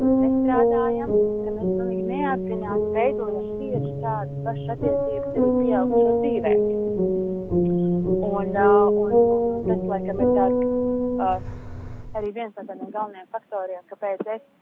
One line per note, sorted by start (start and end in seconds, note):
0.00 0.53 C4
0.53 1.06 A#3
1.07 1.61 G#3
1.61 2.68 F#3
2.68 3.74 G#3
3.74 4.81 C#3
4.82 5.35 C#4
5.36 5.90 B3
5.90 6.43 A#3
6.43 6.96 G#3
6.96 7.50 F#3
7.50 8.04 F3
8.05 8.57 F#3
8.57 9.10 G#3
9.10 9.63 A#3
9.64 10.17 F#3
10.19 11.26 B3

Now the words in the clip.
nestrādājam, ka mēs pilnīgi neapzināti veidojam tieši tādas pašas attiecības arī pieaugušo dzīvē. Un, uh, un, un, un tas, laikam, ir tāds uh, arī viens no tādiem galvenajiem faktoriem, kāpēc es